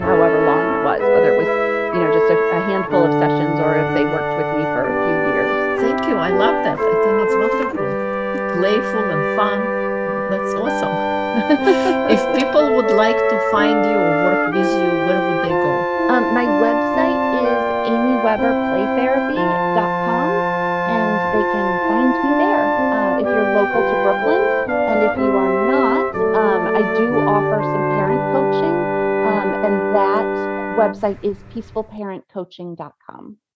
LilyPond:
<<
  \new Staff \with { instrumentName = "trumpet" } { \time 4/4 \tempo 4 = 62 a'4 e''4 cis''4 fis''4~ | fis''4 d''4 g'4 c''4 | d''2. g''4~ | g''4 e''4 f''4 g''4 |
a''2 g''2 | a''1 | g''4. f''8 e''4 d''4~ | d''8 c''8 b'2. | }
  \new Staff \with { instrumentName = "horn" } { \time 4/4 e'4 b'4 a'2~ | a'4 g'2 a'4 | b'1 | c''4 e''16 cis''8. d''4 c''4~ |
c''4 d''2 c''4~ | c''2. d''4~ | d''8 b'8 c''8 d''8 g'4 a'4 | g'8 fis'8 g'2. | }
  \new Staff \with { instrumentName = "trombone" } { \time 4/4 cis'4 b8 e'4. d'4~ | d'2 e'8 d'8 e'8 c'8 | g'2. d'4 | e'4 a'2 g'4 |
f'2. e'4 | f'1 | g'8 f'8 e'8 d'8 c'4 a4 | d'1 | }
  \new Staff \with { instrumentName = "tuba" } { \time 4/4 a4 gis4 a4 d4 | d'4 b4 c'8 b8 a4 | g1 | c'8 b8 a4 d'4 e'4 |
f'8 e'8 d'8 c'8 ais4 c'4 | f2 f'8 e'8 d'8 c'8 | b8 g8 a8 b8 c'4 fis4 | d4 g2. | }
>>